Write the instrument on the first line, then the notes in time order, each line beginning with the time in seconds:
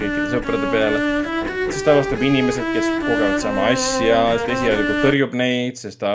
cello
0.00 D4
0.43 C#4
0.82 D4
1.24 E4
1.48 F#4
1.71 G4
2.15 G#4
2.58 E4
3.01 D4
3.40 C4
4.30 A#3
4.48 C4
4.74 D4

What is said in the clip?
kõikide sõprade peale. Siis ta avastab inimesed, kes kogevad sama asja, siis ta esialgu tõrjub neid, sest ta